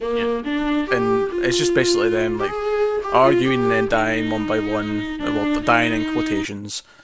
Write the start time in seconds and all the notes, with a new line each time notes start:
0.00 A#3
0.44 D4
0.87 G4
1.31 F4
2.39 G4
2.47 G#4
3.03 G4
3.23 F4
3.45 G4
3.92 D#4
5.19 D4
5.62 D#4